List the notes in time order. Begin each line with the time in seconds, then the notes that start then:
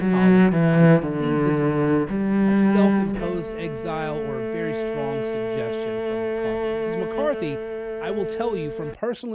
0.00 F#3
0.52 E3
1.02 D3
2.09 G3
3.19 A3